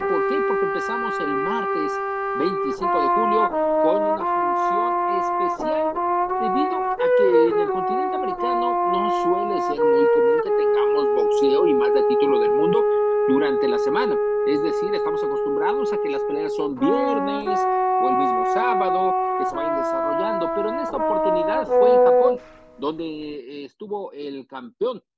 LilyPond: \new Staff \with { instrumentName = "trombone" } { \time 4/4 \tempo 4 = 86 g'1 | f'4 dis'4 f'2 | dis'8 f'8 fis'4 b'8 ais'16 gis'16 fis'4 | f'2 ais'4 gis'4~ |
gis'1~ | gis'1 | cis'4 fis'2. | e'2 dis'4 b4 | }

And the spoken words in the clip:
¿Por qué? Porque empezamos el martes 25 de julio con una función especial debido a que en el continente americano no suele ser muy común que tengamos boxeo y más de título del mundo durante la semana. Es decir, estamos acostumbrados a que las peleas son viernes o el mismo sábado, que se vayan desarrollando, pero en esta oportunidad fue en Japón, donde eh, estuvo el campeón